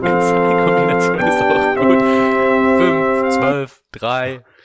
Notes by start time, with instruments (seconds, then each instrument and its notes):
0.00 tuba F3, trombone C4, horn A4, trumpet F5
1.17 tuba B3, trombone D4, horn G4, trumpet G5
1.74 trombone C4, tuba C4, trumpet E5
3.23 trumpet F5